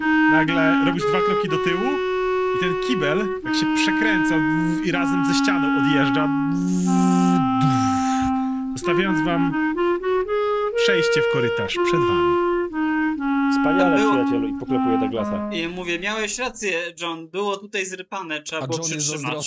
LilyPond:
\new Staff \with { instrumentName = "clarinet" } { \time 4/4 \tempo 4 = 123 dis'4 cis'4 gis'4 fis'4~ | fis'2. dis'4~ | dis'2 cis'2~ | cis'2 c'2~ |
c'2 f'8 dis'8 cis'8 dis'8 | f'8 fis'8 gis'4 ais'2 | f'2 dis'4 cis'4~ | cis'2 c'4 gis4 | }